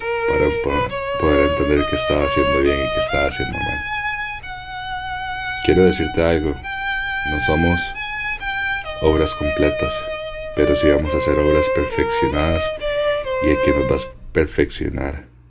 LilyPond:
\new Staff \with { instrumentName = "violin" } { \time 4/4 \tempo 4 = 136 ais'4. b'8 cis''2 | dis''4 cis''4 dis''4 f''8 fis''8 | gis''2 fis''2~ | fis''2. g''4~ |
g''2 gis''4 g''4 | dis''1 | d''4 c''2 ais'4 | dis''4 d''4 c''2 | }